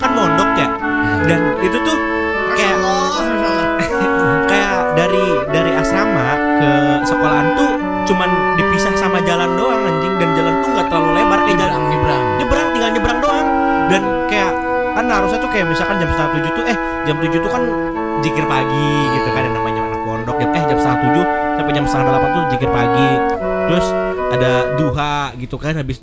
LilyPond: <<
  \new Staff \with { instrumentName = "flute" } { \time 4/4 \tempo 4 = 77 a'4. b'8 cis''4 d''4 | e''4 cis''4 d''4 e''4 | fis''4 g''4 a''4 ais''4~ | ais''4 a''2. |
gis''4 g''4 fis''2 | gis''2. a''4~ | a''2 fis''2 | g''4 fis''4 e''4 dis''4 | }
  \new Staff \with { instrumentName = "oboe" } { \time 4/4 e'4 fis'8 gis'8 a'2 | b'4 fis'4. b'8 a'4~ | a'4 b'4 d''2 | e''2 d''4 b'4~ |
b'4 ais'4 b'2~ | b'2. cis''4~ | cis''2 a'2 | b'4 cis''4 b'8 ais'8 b'4 | }
  \new Staff \with { instrumentName = "clarinet" } { \time 4/4 cis'4 d'4 e'4 fis'4 | e'4 cis'4 b8 g'8 fis'8 e'8 | d'2~ d'8 fis'8 g'4~ | g'2 f'4 fis'4 |
e'8 dis'8 e'2 dis'4 | e'1~ | e'2 d'2~ | d'4 cis'4 fis'2 | }
  \new Staff \with { instrumentName = "bassoon" } { \time 4/4 a,4 a2 gis8 fis8 | gis4 ais4 b4 cis'4 | d'4 b4 fis4 g4 | c'4 cis'4 d'4 dis'4 |
e'4 cis'4 b2 | e'2 e4 a4~ | a2 d4 d'4 | b4 ais4 fis4 b4 | }
>>